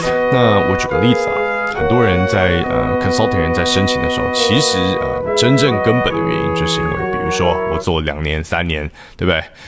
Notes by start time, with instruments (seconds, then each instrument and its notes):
0.00 tuba B3, trombone F#4, horn B4, trumpet D#5
0.89 tuba A#3, trombone G#4, trumpet F5
1.32 tuba G#3
1.75 tuba A#3, trombone F#4, horn C#5, trumpet F#5
2.62 tuba B3, horn B4, trumpet D#5
4.36 tuba A#3
5.24 tuba G#3, trombone E4, trumpet E5
5.66 tuba F#3, trombone F#4, trumpet D#5
6.09 tuba E3, trombone G#4, trumpet C#5
6.97 tuba F#3, trombone F#4, horn A#4
7.42 trombone E4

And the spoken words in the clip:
那我举个例子啊。很多人在呃，consulting 人在申请的时候，其实呃，真正根本的原因就是因为，比如说我做两年、三年，对不对？